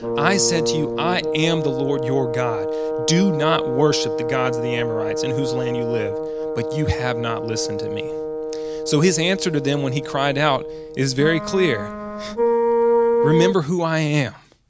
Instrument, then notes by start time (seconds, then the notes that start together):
bassoon
0.00 A#2
1.19 D#3
11.19 G#3
12.35 A#3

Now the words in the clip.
I said to you, I am the Lord your God. Do not worship the gods of the Amorites in whose land you live, but you have not listened to me. So his answer to them when he cried out is very clear. Remember who I am.